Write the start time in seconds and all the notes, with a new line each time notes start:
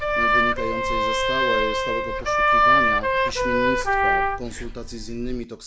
0.00 D5
0.56 C5
2.25 D5
3.02 C5
3.35 B4
3.85 G4